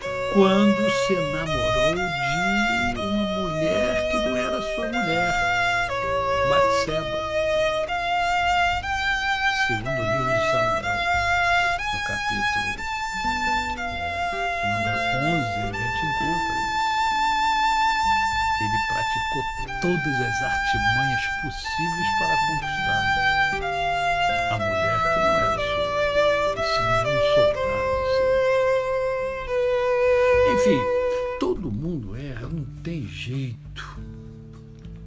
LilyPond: \new Staff \with { instrumentName = "violin" } { \time 4/4 \tempo 4 = 61 cis''4. dis''8 f''4 dis''4~ | dis''4 f''4 cis''4 dis''4 | f''4 g''4 e''4 f''4 | gis''4 a''4 f''2 |
a''1 | g''2 a''4 g''4 | f''4 e''4 d''4 e''8 d''8 | c''2 b'2 | }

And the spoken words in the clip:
Quando se namorou de uma mulher que não era sua mulher, Batseba. Segundo o livro de Samuel, no capítulo de número 11, a gente encontra isso. Ele praticou todas as artimanhas possíveis para conquistar a mulher que não era sua, e sim de um soldado seu. Enfim, todo mundo erra, não tem jeito.